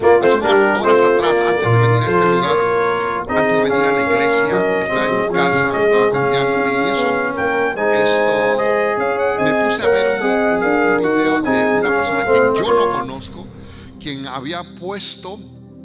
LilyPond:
<<
  \new Staff \with { instrumentName = "trumpet" } { \time 4/4 \tempo 4 = 147 d''8 c''8 ais'4 c''4 d''4~ | d''4 c''4 cis''2 | dis''4 f''2 dis''4~ | dis''4 f''4 dis''4 f''4~ |
f''2 g''4 gis''4~ | gis''4 dis''4 f''8 fis''8 gis''4 | fis''2 f''4 fis''4 | gis''4 f''4.~ f''16 dis''16 cis''4 | }
  \new Staff \with { instrumentName = "horn" } { \time 4/4 f'4 g'4 f'2 | ais'4 a'4 ais'2 | gis'2 ais'2 | gis'1~ |
gis'2 ais'4 c''4~ | c''2 cis''4 dis''4 | cis''4 dis''4 ais'2 | gis'4. ais'8 c''4 ais'4 | }
  \new Staff \with { instrumentName = "trombone" } { \time 4/4 ais8 c'8 d'4 c'4 ais4 | f'1 | dis'4 cis'2. | c'4 cis'4. c'8 cis'4~ |
cis'2. dis'4~ | dis'4 gis'2. | ais'4 gis'2 fis'4 | dis'4 cis'4 c'4 f'4 | }
  \new Staff \with { instrumentName = "tuba" } { \time 4/4 ais8 a8 g4 a4 ais4 | ais,4 f4 ais2 | c'4 cis'4 ais4 fis4 | gis8 fis8 f8 cis8 gis4 cis4 |
cis'4 b4 ais4 gis4~ | gis2 cis'4 c'4 | ais4 c'4 d'4 dis'4 | c'4 cis'4 a4 ais4 | }
>>